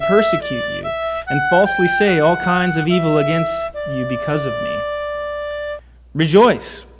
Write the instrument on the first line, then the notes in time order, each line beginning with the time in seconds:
clarinet
0.00 E5
0.41 D5
0.83 E5
1.26 F#5
1.65 G5
2.05 F#5
2.89 E5
3.73 D5